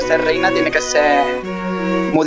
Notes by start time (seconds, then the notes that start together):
0.00 B2 D#4 F#4 B4
0.34 E4 C#5
0.69 B3 F#4 B4 D#5
1.42 F#3 A#4 C#5
1.78 E4